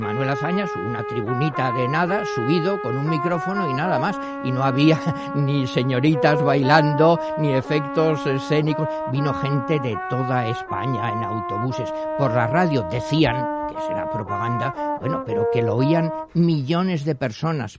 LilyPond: \new Staff \with { instrumentName = "trombone" } { \time 4/4 \tempo 4 = 118 gis'2~ gis'8 fis'8 f'4 | gis'2 f'8 fis'8 f'8 dis'8 | cis'1 | b4 d'4 dis'4 cis'4~ |
cis'4 dis'4 cis'4. fis'8~ | fis'4 f'2 dis'4~ | dis'2 d'4 dis'4 | f'4 d'8 c'8 ais4 dis'4 | }